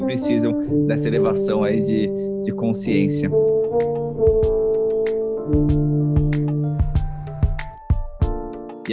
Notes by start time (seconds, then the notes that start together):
0.00 C4
0.22 D4
0.68 D3
1.11 G3
2.86 D3
3.30 A3
3.71 A#3
4.17 A3
5.45 D3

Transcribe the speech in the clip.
precisam dessa elevação aí de, de consciência. E